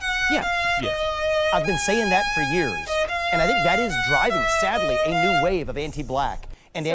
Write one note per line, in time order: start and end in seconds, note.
0.00 0.41 F#5
0.41 0.82 F5
0.82 1.63 D#5
1.63 2.86 G#5
2.86 3.07 D#5
3.08 3.89 F5
3.89 4.29 F#5
4.29 4.70 E5
4.72 5.11 D#5
5.11 5.52 F5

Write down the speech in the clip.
Yeah. yes? I've been saying that for years. And I think that is driving, sadly, a new wave of anti black and Sir.